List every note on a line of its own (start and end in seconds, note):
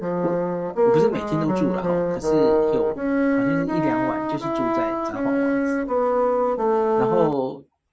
0.00 0.73 F3
0.75 1.09 A#3
1.09 1.46 G#3
1.47 1.81 F#3
1.81 2.18 F3
2.22 2.95 D#3
2.95 3.66 C#4
3.66 4.39 D#4
4.40 5.13 E4
5.13 5.86 C#4
5.87 6.57 B3
6.57 7.30 A3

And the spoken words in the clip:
我我不是每天都住了哈，可是有好像是一两晚就是住在札幌王子，然后